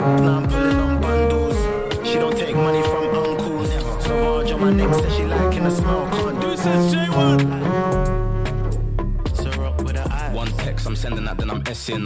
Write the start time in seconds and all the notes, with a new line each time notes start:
0.00 C#3
0.50 C#4
1.03 A#3
1.53 G#3
2.02 A#3
2.53 D#3
4.05 A#3
4.56 G3
4.87 D#3
5.06 G#3
5.36 F#3
5.57 F3
5.83 F#3
6.10 G#3
6.35 F#3
6.61 F3
7.11 C#3
7.64 F#3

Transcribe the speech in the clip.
Now I'm pulling on bundles. She don't take money from uncles. Never. Sauvage on my neck says she liking the smell. Can't do. Who says J1? One text I'm sending that, then I'm essing.